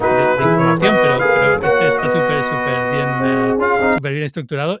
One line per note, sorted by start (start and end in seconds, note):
0.00 0.38 B3
0.00 0.37 D#4
0.00 0.39 F#4
0.00 0.57 B4
0.37 0.79 E3
0.37 0.77 E4
0.37 0.59 G#4
0.57 0.80 A#4
0.57 0.77 C#5
0.79 1.19 B3
0.79 1.20 F#4
0.79 1.59 B4
0.79 1.18 D#5
1.18 1.37 A#3
1.18 1.60 G#4
1.18 1.58 F5
1.37 1.57 G#3
1.59 2.01 A#3
1.59 3.59 F#4
1.59 1.99 C#5
1.59 1.98 F#5
1.98 3.18 B3
1.98 3.19 B4
1.98 3.58 D#5
3.18 3.58 C4
3.18 3.98 G#4
3.58 3.78 C#4
3.58 3.79 F4
3.58 3.98 F5
3.80 3.98 C4
3.80 3.98 D#4